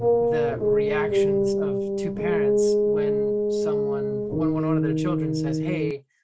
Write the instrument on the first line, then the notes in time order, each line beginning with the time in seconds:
tuba
0.00 A#3
0.58 G#3
1.09 G3
2.16 G#3
4.31 D#3